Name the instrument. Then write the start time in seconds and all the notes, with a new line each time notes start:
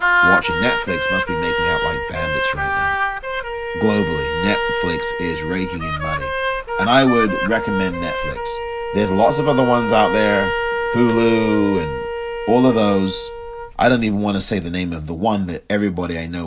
oboe
0.00 F4
0.43 A#4
0.86 C5
1.26 A#4
2.14 C5
2.56 G4
3.22 C5
3.43 A#4
5.79 D#5
5.99 C#5
6.20 C5
6.67 A#4
6.87 D#5
7.06 D5
7.27 C5
7.49 A#4
7.92 C5
8.35 A#4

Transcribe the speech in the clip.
watching Netflix must be making out like bandits right now. Globally, Netflix is raking in money. and I would recommend Netflix. There's lots of other ones out there, Hulu and all of those. I don't even want to say the name of the one that everybody I know